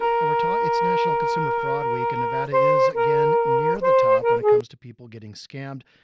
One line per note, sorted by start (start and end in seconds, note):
0.00 2.48 A#4
2.51 2.93 C5
2.94 3.78 A#4
3.80 4.21 C5
4.21 4.39 A#4
4.39 4.60 G#4